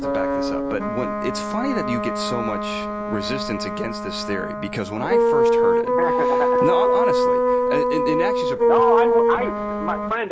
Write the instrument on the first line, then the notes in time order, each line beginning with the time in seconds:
bassoon
0.00 C#3
0.78 G#3
5.08 A#3
5.83 B3
8.58 A#3
9.37 G#3